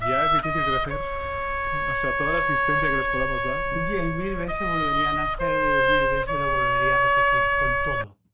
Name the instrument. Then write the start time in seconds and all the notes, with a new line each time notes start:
oboe
0.00 E5
0.42 D#5
0.89 C#5
4.47 D#5
5.39 C5
6.26 C#5